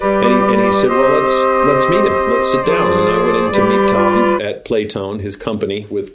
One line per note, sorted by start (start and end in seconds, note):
0.00 0.87 G3
0.00 2.65 G4
0.00 0.87 B4
0.00 0.87 D5
0.87 2.63 C4
0.87 3.52 C5
0.87 2.62 D#5
2.62 3.51 F3
2.62 3.53 G#4
2.62 4.39 D5
3.51 4.39 G3
3.51 3.95 G4
3.51 4.39 B4
3.95 4.39 F4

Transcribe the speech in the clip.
and he and he said, "Well, let's let's meet him. Let's sit down." And I went in to meet Tom at Playtone, his company, with